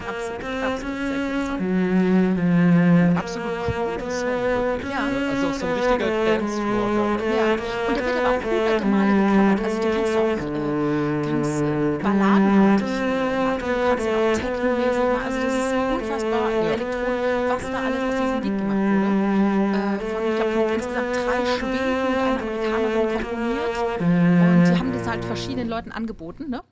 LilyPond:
\new Staff \with { instrumentName = "cello" } { \time 4/4 \tempo 4 = 75 ais8 c'8 cis'4 fis4 f4 | ais4 b4 cis'4 b8 a8 | gis4 a8 ais8 b8 a8 g4 | a4 d2 g4 |
c'4 b8 a8 b4 c'4 | a4 b4 c'4 g4~ | g4 a4 b4 c'4 | a4 ais4 f4 ais,4 | }